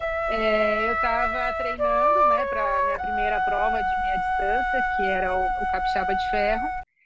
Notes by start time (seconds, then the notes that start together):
0.00 E5
1.78 D5
2.37 C#5
2.97 F#5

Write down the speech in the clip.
É, eu estava treinando, né, para minha primeira prova de meia distância, que era o, o Capixaba de Ferro.